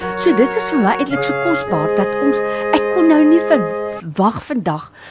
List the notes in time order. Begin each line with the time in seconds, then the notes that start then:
0.00 F#3 F#4 A#4 C#5
1.09 C#3 G#4 C#5 F5
1.67 G#3 C5 D#5